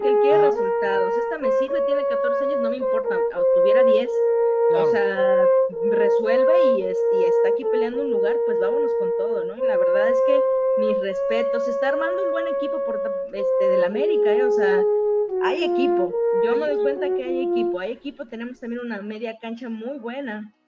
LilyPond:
\new Staff \with { instrumentName = "horn" } { \time 4/4 \tempo 4 = 108 gis'4 ais'4. c''8 cis''4~ | cis''4 c''8 ais'8 c''4~ c''16 ais'8.~ | ais'4~ ais'16 c''4 ais'4 c''8.~ | c''16 ais'4. a'8 ais'4.~ ais'16~ |
ais'4~ ais'16 c''2~ c''8. | cis''1 | c''4 gis'2~ gis'8 fis'8 | f'4 ais'4 gis'8 fis'8 f'4 | }